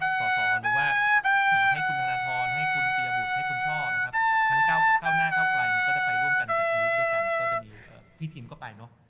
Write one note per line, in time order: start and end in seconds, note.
0.00 0.59 F#5
0.63 1.21 G#5
1.23 1.75 G5
1.75 4.11 F#5
4.12 5.00 A5
5.04 5.30 G5
5.30 6.47 F#5
6.47 7.65 E5